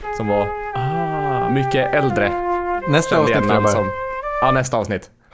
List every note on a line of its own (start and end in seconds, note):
0.02 0.72 G#4
0.72 2.09 G4
2.09 2.79 F4
2.81 4.22 C5
4.22 4.57 D5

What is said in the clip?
som var Ah, mycket äldre Nästa kände avsnitt grabbar. som... Ja, nästa avsnitt.